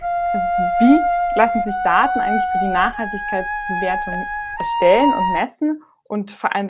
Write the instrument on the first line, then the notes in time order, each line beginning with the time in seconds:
flute
0.00 F5
1.65 F#5
2.92 G#5
4.56 A#5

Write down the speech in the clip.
Also wie lassen sich Daten eigentlich für die Nachhaltigkeitsbewertung erstellen und messen und vor allem